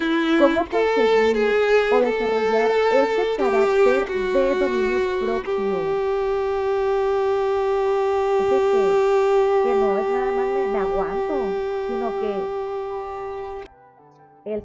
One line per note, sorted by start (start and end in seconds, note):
0.00 0.66 E4
0.72 1.34 A4
1.34 2.02 G#4
2.04 3.38 A4
3.38 4.06 G4
4.08 5.44 F#4
5.45 13.63 G4